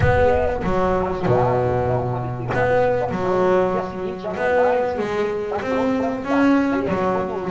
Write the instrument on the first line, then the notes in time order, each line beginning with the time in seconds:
double bass
0.00 B3
0.63 F#3
1.26 B2
2.53 B3
3.11 F#3
4.36 B3
4.98 G#3
5.61 C4
6.24 C#4
6.88 F#3